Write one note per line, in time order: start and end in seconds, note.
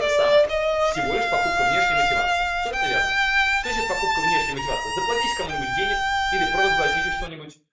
0.00 0.45 D5
0.49 0.94 D#5
0.94 2.72 F5
2.72 3.63 G5
3.63 4.54 A5
4.56 5.47 A#5
5.48 7.28 G5